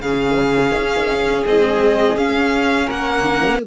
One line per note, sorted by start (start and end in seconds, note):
0.00 0.71 C#3
0.00 1.45 C#4
0.00 2.87 G#4
0.00 1.43 F5
0.72 1.43 C#4
1.45 2.16 G#3
1.45 2.16 C4
1.45 2.17 D#5
2.16 2.88 C#4
2.16 3.59 C#4
2.16 2.89 F5
2.87 3.59 A#3
2.87 3.58 A#4
2.87 3.59 F#5